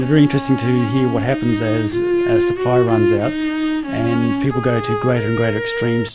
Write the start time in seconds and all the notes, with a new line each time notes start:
0.00 C#4
1.26 D#4
1.92 F4
2.56 F#4
2.89 F4
3.19 D#4
3.83 C#4
4.50 G#4
5.14 A#4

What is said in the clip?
it's very interesting to hear what happens as supply runs out and people go to greater and greater extremes